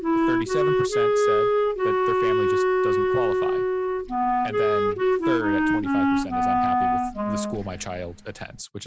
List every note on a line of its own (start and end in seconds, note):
0.00 0.44 E4
0.45 0.88 F#4
0.88 1.75 G#4
1.75 4.05 F#4
4.06 4.50 B3
4.50 4.93 G#4
4.96 5.18 F#4
5.19 5.39 E4
5.39 5.81 D#4
5.81 6.25 C#4
6.28 7.12 B3
7.12 7.56 G#3